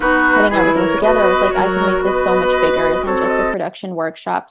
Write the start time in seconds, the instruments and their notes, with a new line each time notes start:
0.00 bassoon B3, clarinet D#4, oboe F#4, flute B4
0.49 bassoon E3, clarinet E4, oboe G#4
0.75 oboe A#4, flute C#5
0.98 bassoon B3, clarinet F#4, oboe B4, flute D#5
1.50 bassoon F#3, oboe A#4, flute C#5
2.00 bassoon B3, oboe B4, flute D#5
3.05 bassoon C4, oboe A4, flute C#5
3.28 flute D#5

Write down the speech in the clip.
putting everything together, I was like, I can make this so much bigger than just a production workshop.